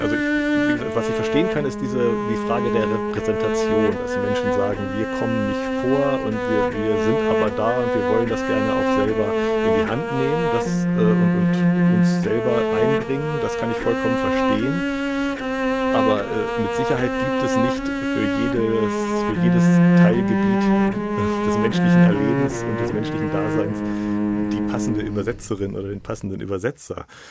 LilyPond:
\new Staff \with { instrumentName = "cello" } { \time 4/4 \tempo 4 = 76 d'4 a4 gis2 | a4 b4 c'2 | b8 a4 b4 c'4 a8~ | a8 ais4 f2 a8~ |
a8 ais4 c'4 cis'4 c'8~ | c'8 ais4 c'4 cis'4 gis8~ | gis8 f4 g4 gis4 f8 | cis8 ais,8 dis4 gis,2 | }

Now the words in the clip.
Also ich, wie gesagt, was ich verstehen kann, ist diese die Frage der Repräsentation, dass Menschen sagen, wir kommen nicht vor und wir wir sind aber da und wir wollen das gerne auch selber in die Hand nehmen, das äh, und und uns selber einbringen. Das kann ich vollkommen verstehen. Aber äh, mit Sicherheit gibt es nicht für jedes, für jedes Teilgebiet des menschlichen Erlebens und des menschlichen Daseins die passende Übersetzerin oder den passenden Übersetzer.